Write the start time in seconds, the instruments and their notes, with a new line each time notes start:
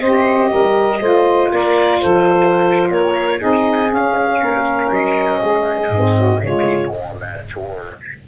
0.00 tuba C4, saxophone G4 C5, clarinet D#5
0.49 tuba G3, saxophone A#4
1.00 tuba A3, saxophone F4 C5
1.51 tuba A#3, saxophone A#4, clarinet D5
2.01 tuba F3, saxophone A4, clarinet C5
2.90 tuba A#3, saxophone A#4, clarinet C#5
3.38 tuba C4, saxophone D#4 G#4, clarinet D#5
3.87 saxophone C#4, tuba C#4, clarinet F5
4.41 tuba A#3, saxophone A#4
4.90 tuba F#3, clarinet D#5
5.40 tuba G#3, saxophone G#4
5.89 tuba G#2, saxophone C4
6.16 saxophone F#4
6.41 tuba C#3, saxophone G#3 F4, clarinet C#5